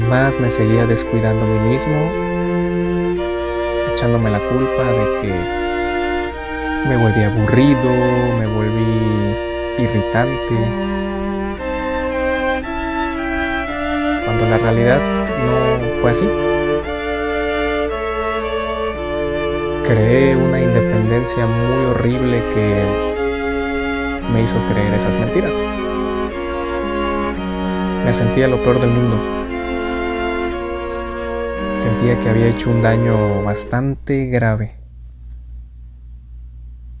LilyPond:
<<
  \new Staff \with { instrumentName = "violin" } { \time 4/4 \tempo 4 = 57 c''2. d''4 | dis''4 f''4 g''4 a''4 | ais''2. a''8 g''8 | a''8 g''8 f''4 e''4 d''4 |
f''4 e''8 d''4. c''4 | cis''4 dis''4 f''4 dis''4~ | dis''4 cis''4 dis''2 | f''4 cis''2 c''4 | }
  \new Staff \with { instrumentName = "violin" } { \time 4/4 g'4 a'2 ais'4 | c''4 ais'2 c''4 | d''2. c''4 | e''4. d''4 cis''8 a'4 |
d''4 cis''4 a'2 | ais'4 gis'2 ais'4 | gis'8 fis'8 f'4 ais'4 gis'8 fis'8 | f'2 dis'2 | }
  \new Staff \with { instrumentName = "viola" } { \time 4/4 e'2 f'2 | g'4 f'4 dis'2 | f'2. dis'4 | e'4 d'8 f'8 ais'8 a'8 f'4 |
a'2 f'2~ | f'4 dis'4 cis'2 | c'4 cis'2 c'4~ | c'4 ais2 gis4 | }
  \new Staff \with { instrumentName = "cello" } { \time 4/4 c'4 a4 f4 ais4 | c'4 d'4 dis'4 c'4 | ais2 g4 c'4 | cis'4 d'8 ais8 g8 a8 d4 |
d'4 a4 d4 f4 | ais4 c'4 cis'4 fis4 | gis4 ais8 gis8 fis4 gis4 | a4 ais4 g4 gis4 | }
>>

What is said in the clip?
más me seguía descuidando a mí mismo, echándome la culpa de que me volví aburrido, me volví irritante, cuando la realidad no fue así. Creé una independencia muy horrible que me hizo creer esas mentiras. Me sentía lo peor del mundo. Sentía que había hecho un daño bastante grave.